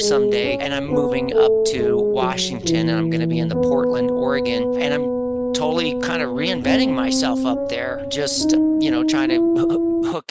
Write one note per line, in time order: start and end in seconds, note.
0.00 0.43 G#3
0.43 0.87 C#4
0.90 1.31 B3
1.31 1.75 A3
1.76 2.18 G#3
2.18 2.62 F#3
2.64 3.52 E3
3.53 6.61 B3
6.64 7.51 C4
7.51 8.39 C#4
8.40 9.26 D#4
9.26 10.12 E4